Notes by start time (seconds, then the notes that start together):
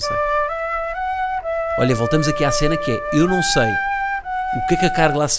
0.01 D5
0.48 E5
0.94 F#5
1.42 E5
1.88 D5
3.27 G5
4.23 F#5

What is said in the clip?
sei. Olha, voltamos aqui à cena que é: eu não sei o que é que a Carglass